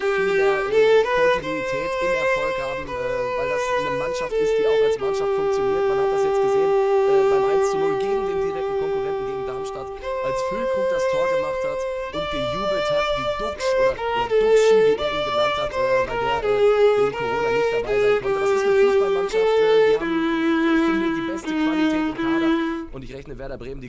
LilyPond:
\new Staff \with { instrumentName = "violin" } { \time 4/4 \tempo 4 = 84 g'4 a'8 b'8 c''2 | b'2 a'4 g'4~ | g'1~ | g'2 c''2~ |
c''4 d''2 c''8 ais'8 | a'4 d''4 c''8 ais'8 gis'4 | ais'4 gis'8 g'4. a'4 | e'2 dis'4 e'4 | }